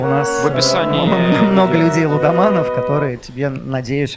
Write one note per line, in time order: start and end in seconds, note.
0.00 0.51 A#3
0.00 1.03 C#4
0.00 0.52 C#5
0.00 0.52 F#5
0.51 1.02 G#3
0.51 1.02 B4
0.51 1.04 E5
1.02 2.05 F#3
1.02 3.10 F#4
1.02 2.05 A#4
1.02 1.53 D#5
1.53 2.05 E5
2.05 3.09 B3
2.05 3.11 B4
2.05 3.09 D#5